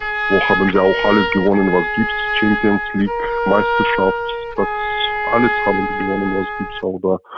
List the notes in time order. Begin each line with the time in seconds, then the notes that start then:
0.00 G#4
0.73 A#4
1.52 G#4
3.06 A#4
4.56 G#4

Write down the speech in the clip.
Wo haben sie auch alles gewonnen, was gibt's? Champions League, Meisterschaft, das alles haben sie gewonnen, was gibt's auch da.